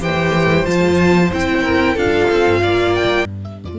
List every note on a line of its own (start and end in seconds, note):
0.00 0.65 E3
0.00 0.64 G4
0.00 1.62 C5
0.00 0.65 G5
0.64 1.31 F3
0.64 1.29 F4
0.64 1.30 A5
1.32 1.96 C4
1.32 1.97 E4
1.32 1.98 G5
1.62 1.94 A#4
1.94 2.28 D4
1.94 3.25 F4
1.94 2.59 A4
1.94 2.95 F5
2.29 2.62 C4
2.62 3.25 A#3
2.62 3.25 D5
2.95 3.25 G5